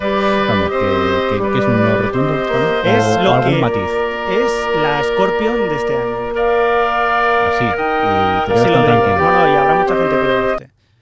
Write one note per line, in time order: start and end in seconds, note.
0.00 0.70 G3
0.00 2.83 G4
0.00 0.70 B4
0.00 0.68 D5
0.68 1.38 C4
0.68 1.41 C5
0.68 1.38 D#5
1.38 2.08 G3
1.38 2.12 B4
1.38 2.12 D5
2.12 2.48 C4
2.12 3.51 C5
2.12 2.84 D#5
2.48 2.83 A#3
2.83 3.54 A3
2.83 6.33 F4
2.83 3.50 F5
3.50 7.77 A#3
3.50 6.34 A#4
3.50 6.33 D5
6.33 9.15 A#4
6.33 7.76 D5
6.33 7.76 F5
7.76 8.47 D#4
7.76 8.47 D#5
7.76 8.47 G5
8.47 9.18 A#3
8.47 9.86 D5
8.47 9.18 F5
9.15 9.85 B3
9.15 10.56 G4
9.15 9.89 G5
9.85 10.56 C4
9.85 10.56 C5
9.85 10.58 D#5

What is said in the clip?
Vamos, que, que- que es un no rotundo, Javi? Es o, lo o algún que- matiz. es la Scorpion de este año. Así, y te quedas Así lo tan digo. tranquilo. No, no, y habrá mucha gente que le guste.